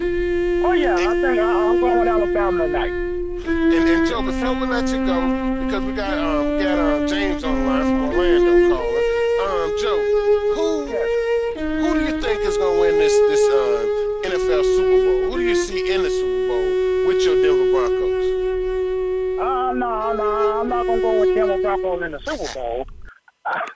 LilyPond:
\new Staff \with { instrumentName = "viola" } { \time 4/4 \tempo 4 = 87 f'1~ | f'4 e'4 c'2~ | c'8. d'2 c'4 f'16~ | f'8. ais'4 gis'2 ais'16~ |
ais'8. dis'4 gis'2~ gis'16~ | gis'8. fis'4. f'8 fis'4~ fis'16~ | fis'1~ | fis'4 gis'4 fis'2 | }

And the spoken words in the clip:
Oh yeah, and, I think I, am going with Alabama tonight. And and Joe, before we let you go, because we got um we got um James on the line from Orlando calling. Um Joe, who yes. who do you think is going to win this this uh, NFL Super Bowl? Who do you see in the Super Bowl with your Denver Broncos? Uh no no, I'm not going to go with Denver Broncos in the Super Bowl.